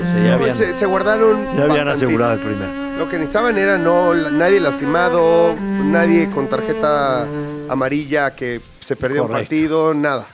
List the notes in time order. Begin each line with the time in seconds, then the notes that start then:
0.00 F3
0.39 C4
1.86 C#4
3.35 D4
4.43 C#4
4.81 B3
5.19 A3
5.57 G3
6.32 A3
7.02 D3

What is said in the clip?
O sea, ya No, habían, se, se guardaron. ya habían bastantito. asegurado el primero. Lo que necesitaban era no nadie lastimado, nadie con tarjeta amarilla que se perdió un partido, nada.